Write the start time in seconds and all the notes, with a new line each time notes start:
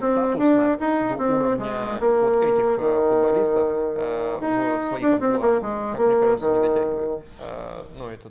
0.00 C4
0.37 D4
0.79 D#4
1.17 C4
1.58 G#3
2.00 A#3
2.79 D#3
4.40 D#4
5.01 D4
5.19 C4
5.41 A#3
5.61 G#3
5.97 A#3
6.40 D#3